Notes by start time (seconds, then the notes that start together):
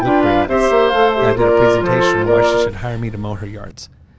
0.00 D4 F4 B4 G5
0.23 F5
0.47 C4 G4 C5 E5
0.70 A#3
0.89 A3 A4 F5
1.13 G4 E5
1.35 A#3 F4 A#4 D5
1.81 F3 A4 C5
2.25 A#3 A#4 D5